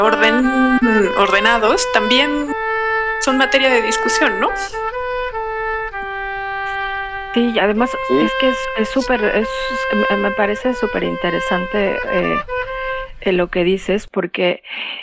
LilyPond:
\new Staff \with { instrumentName = "oboe" } { \time 4/4 \tempo 4 = 147 d'4 g'4 a'8 b'8 c''4 | b'2 a'2 | gis'4 a'2 g'8 a'8 | b'4 a'4. g'4.~ |
g'2. c''4~ | c''2 b'4 c''4~ | c''2 b'4 c''4~ | c''4 b'8 c''8 d''8 b'8 c''4 | }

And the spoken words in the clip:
orden ordenados también son materia de discusión, ¿no? Sí, además ¿Sí? es que es súper, es, es, me parece súper interesante eh, lo que dices, porque